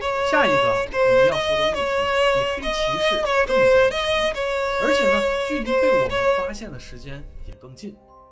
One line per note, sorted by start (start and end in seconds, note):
0.00 0.86 C#5
0.92 1.31 C5
1.31 1.74 D#5
1.74 2.60 C#5
2.62 3.25 D#5
3.25 3.46 C#5
3.47 3.90 C5
3.90 4.34 D#5
4.34 5.64 C#5
5.65 6.09 C5
6.09 6.53 C#5